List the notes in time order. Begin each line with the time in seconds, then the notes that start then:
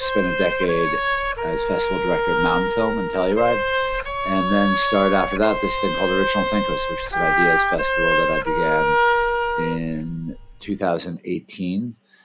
0.00 C5
0.67 C#5
1.36 A#4
3.35 C5
4.04 C#5
5.41 C5
7.11 G4
7.77 C5
8.45 A#4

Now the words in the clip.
spent a decade as festival director at Mountain Film in Telluride. And then started after that this thing called Original Thinkers, which is an ideas festival that I began in 2018